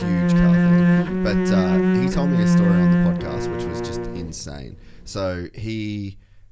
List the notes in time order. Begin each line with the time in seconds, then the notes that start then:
0.00 F3
1.06 F#3
2.13 F3
3.18 A#2